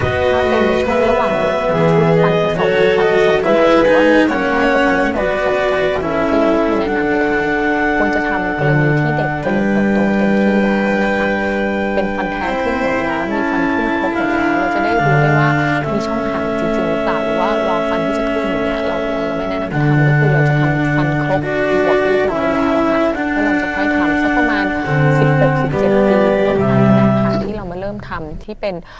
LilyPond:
<<
  \new Staff \with { instrumentName = "clarinet" } { \time 4/4 \tempo 4 = 70 dis''4 e''4. dis''8 cis''8 dis''8 | e''8 gis''8 fis''4 d''4 e''4 | fis''2. g''4~ | g''2.~ g''8 a''8~ |
a''8 f''2 e''4.~ | e''2. fis''4~ | fis''4 d''4 e''4 fis''4~ | fis''2 d''4 e''4 | }
  \new Staff \with { instrumentName = "violin" } { \time 4/4 b'2 gis'4 a'4 | b'4 cis''4 b'4 a'4~ | a'2. b'4~ | b'2~ b'8 c''8. ais'16 a'8~ |
a'1~ | a'1~ | a'1~ | a'2 g'2 | }
  \new Staff \with { instrumentName = "cello" } { \time 4/4 fis'4 b2 fis'4 | e'8 dis'8 cis'4 fis'4 e'4 | d'1~ | d'2~ d'8 e'4.~ |
e'4. d'4 cis'4.~ | cis'2. d'4~ | d'4 fis'4 e'4 d'4~ | d'4 c'4 b4 g4 | }
  \new Staff \with { instrumentName = "double bass" } { \time 4/4 b8 a8 gis8 fis8 e4 fis4 | gis4 ais4 b4 cis'4 | d'2 d4 g4~ | g2~ g8 c'4 cis'8~ |
cis'8 d'4 d4 a4.~ | a2. d4~ | d4 d'4 cis'4 d'4~ | d'4 d4 g4 c4 | }
>>